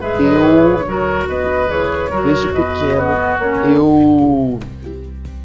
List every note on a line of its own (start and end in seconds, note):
0.00 0.21 G#3
0.00 0.85 G#4
0.00 0.85 B4
0.00 0.22 E5
0.21 0.42 F#3
0.21 0.41 D#5
0.41 0.85 E3
0.41 1.26 C#5
0.87 1.27 F#3
0.87 1.67 F#4
0.87 1.28 A#4
1.27 1.69 B3
1.27 2.10 B4
1.27 1.70 D#5
1.67 2.11 E3
1.67 2.09 G#4
1.67 2.53 C#5
2.10 2.53 F#3
2.10 2.97 F#4
2.10 2.52 A#4
2.53 2.94 B2
2.53 2.96 B4
2.53 3.37 D#5
2.94 3.36 B3
2.94 3.40 B3
2.94 3.82 F#4
3.38 3.81 A#3
3.38 3.83 C#4
3.38 3.81 C#5